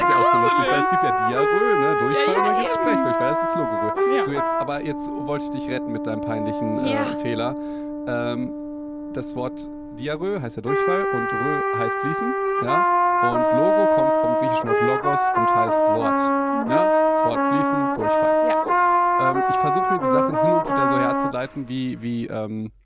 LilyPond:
\new Staff \with { instrumentName = "trombone" } { \time 4/4 \tempo 4 = 90 f'4 fis'4 gis'4. fis'8 | e'2 g'8 e'8 d'4~ | d'1~ | d'1 |
g'2. f'4 | dis'2 gis'8 fis'8 f'8 dis'8 | cis'4 dis'4 cis'4 dis'4 | f'4 fis'4 c'8 dis'8 cis'4 | }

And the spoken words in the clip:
es ja auch so lustig, weil es gibt ja Diarrhoe, ne, Durchfall Ja, ja, und dann gibt es. Sprechdurchfall, das ist Logorö. Ja. So jetzt, aber jetzt wollte ich dich retten mit deinem peinlichen äh, Ja. Fehler. Ähm, das Wort Diarrhoe heißt ja Durchfall und Rö heißt fließen, ja. Und Logo kommt vom griechischen Wort Logos und heißt Wort, ja. Wort fließen, Durchfall. Mhm. Ja. Ähm, ich versuche mir die Sachen hin und wieder so herzuleiten, wie, wie ähm,